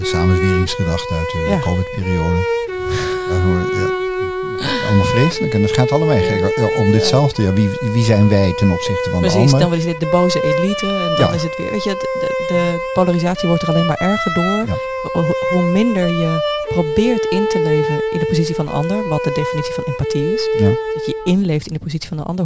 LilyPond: \new Staff \with { instrumentName = "violin" } { \time 4/4 \tempo 4 = 90 fis'4 b'2 ais'4 | fis'2. b'4 | a'2. b'4~ | b'2. c''4 |
d''4 c''2. | d''4 e''4 c''2 | d''4 a'2. | b'2 a'2 | }